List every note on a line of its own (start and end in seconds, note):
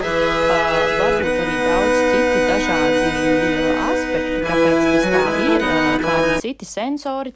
0.00 1.21 E3
0.00 1.20 G#4
0.00 6.40 B4
0.00 1.22 E5
1.21 4.41 B3
1.21 4.42 D#4
1.21 4.42 F#5
4.41 5.01 E3
4.41 5.02 E4
4.41 5.58 G#5
5.02 5.22 F#3
5.02 5.22 F#4
5.22 5.42 G#3
5.22 5.60 E4
5.45 5.59 A3
5.58 5.99 B3
5.58 6.00 D#4
5.58 5.98 F#5
6.01 6.40 E3
6.01 6.20 E4
6.01 6.40 G#5
6.20 6.40 D#4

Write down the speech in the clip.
Uh, varbūt arī daudz citi dažādi aspekti, kāpēc tas tā ir, uh, kādi citi sensori